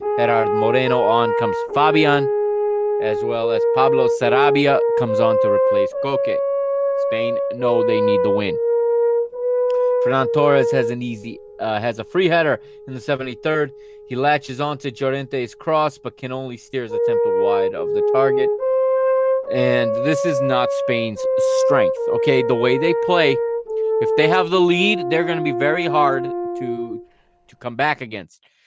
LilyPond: \new Staff \with { instrumentName = "horn" } { \time 4/4 \tempo 4 = 71 gis'4 ais'4 gis'2 | ais'4 gis'8 ais'8 c''4 cis''4~ | cis''4 b'4 ais'4 b'4 | ais'4 gis'2.~ |
gis'1 | ais'4 gis'4 c''4 cis''4~ | cis''4 c''4 ais'2 | a'4 f'2. | }